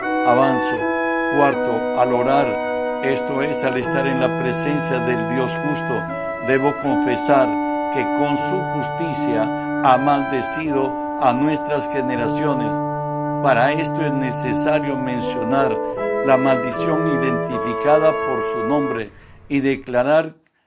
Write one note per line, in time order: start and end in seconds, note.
0.00 0.78 D#4
0.00 0.76 F#4
0.00 6.10 B4
0.00 0.40 F#5
0.41 0.78 A5
0.76 1.52 E4
0.76 1.52 G#5
1.52 3.80 B3
1.52 3.79 D#4
1.52 3.80 F#5
3.81 6.07 E3
3.81 6.86 E4
3.81 6.09 G#5
6.07 6.83 C#4
6.07 15.21 A4
6.07 6.84 E5
6.85 9.90 D4
6.85 8.37 D4
6.85 9.88 F#5
8.37 9.13 D3
9.13 9.88 D4
9.88 10.64 C#4
9.88 10.65 E4
9.88 10.64 G5
10.64 15.96 D4
10.64 12.17 D4
10.64 15.96 F#5
12.17 14.45 D3
14.47 14.82 D4
14.82 15.19 C#4
15.19 15.56 B3
15.19 16.75 B4
15.56 15.94 A3
15.96 16.73 G#3
15.96 19.02 E4
15.96 16.72 E5
16.72 17.49 E3
16.72 17.51 G#4
16.72 17.48 D5
17.49 19.00 A3
17.49 19.03 A4
17.49 19.03 C#5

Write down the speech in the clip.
Avanzo. Cuarto, al orar, esto es, al estar en la presencia del Dios justo, debo confesar que con su justicia ha maldecido a nuestras generaciones. Para esto es necesario mencionar la maldición identificada por su nombre y declarar